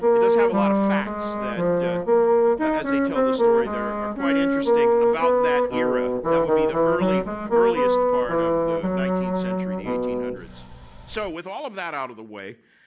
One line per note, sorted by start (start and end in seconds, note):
0.00 0.51 A#3
0.51 1.02 G3
1.04 1.55 G#3
1.55 2.05 F3
2.05 2.57 A#3
2.58 2.83 D#4
2.83 3.08 C#4
3.14 3.38 C4
3.38 3.63 A#3
3.64 4.15 G#3
4.15 4.64 C#4
4.64 5.16 A#3
5.18 5.69 B3
5.69 6.20 B2
6.23 6.46 E3
6.46 6.71 D#3
6.71 6.97 E3
6.99 7.24 F#3
7.25 7.49 G#3
7.49 7.73 A#3
7.73 8.25 B3
8.28 8.80 E3
8.81 9.82 F#3
9.82 10.34 B2